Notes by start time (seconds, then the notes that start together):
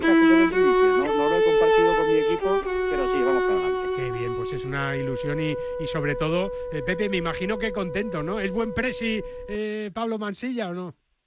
0.02 E4
0.51 F#4
1.06 A4
2.39 G4
2.65 F#4
4.77 B4